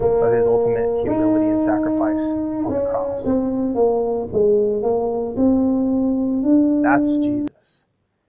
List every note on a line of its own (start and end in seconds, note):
0.00 1.06 A#3
1.07 2.67 D#4
2.69 3.22 C#4
3.24 3.75 C4
3.75 4.28 A#3
4.32 4.82 G#3
4.82 5.36 A#3
5.36 6.42 C4
6.42 7.48 D4